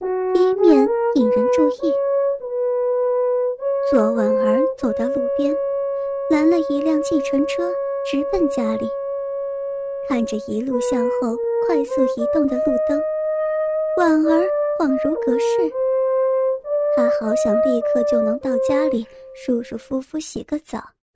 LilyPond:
\new Staff \with { instrumentName = "horn" } { \time 4/4 \tempo 4 = 101 fis'4 gis'8 ais'8 b'4 cis''4 | b'2 cis''4 c''4 | cis''1~ | cis''1~ |
cis''2 b'4 ais'4 | c''8 d''8 dis''2. | d''4 dis''8 ais'4 c''4. | d''4 dis''4 d''4 c''4 | }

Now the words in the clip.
以免引人注意。左婉儿走到路边，拦了一辆计程车，直奔家里。看着一路向后快速移动的路灯。婉儿恍如隔世，她好想立刻就能到家里舒舒服服洗个澡，